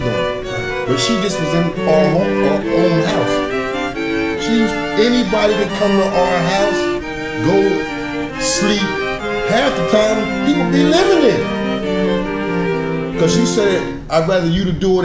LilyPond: <<
  \new Staff \with { instrumentName = "violin" } { \time 4/4 \tempo 4 = 137 d''4 fis''4 e''4 d''4 | cis''4 b'4 c''4 d''4 | e''8 f''8 g''4 f''2 | g''8 a''16 g''16 ais''4 a''2 |
g''2. gis''4 | g''4 f''4 dis''4 f''4~ | f''8 dis''8 d''4 dis''4 d''8 c''8 | ais'2 a'4 ais'4 | }
  \new Staff \with { instrumentName = "violin" } { \time 4/4 b'4 cis''8 b'8 cis''4 b'4 | a'4 g'4 a'4 g'4~ | g'4 a'2. | ais'8 c''8 d''4 dis''4 d''4 |
ais'2. c''4 | ais'8 dis''8 c''2. | ais'8 a'8 ais'2 a'4 | g'2 f'2 | }
  \new Staff \with { instrumentName = "viola" } { \time 4/4 fis'1~ | fis'8 e'8 d'4 e'4 d'4 | c'8 d'8 e'4 d'2~ | d'4 g'2 f'4 |
dis'2 d'4 dis'8 f'8 | g'4 gis'4 g'4 c'4 | f'2 ais8 c'8 d'4~ | d'4 c'2 cis'4 | }
  \new Staff \with { instrumentName = "cello" } { \time 4/4 b4 ais2 b4 | fis4 g4 a4 b4 | c'4 cis'4 d'2 | ais8 a8 g4 c'4 d'4 |
dis'2 ais4 c'8 d'8 | dis'8 c'8 gis8 ais8 c'8 ais8 a8 g8 | f4 ais4 g4 fis4 | g8 f8 e4 f4 ais,4 | }
>>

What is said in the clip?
doing. Right. But she just was in our home, our own house. She used anybody could come to our house, go sleep. Half the time, people be living there. Cause she said, "I'd rather you to do it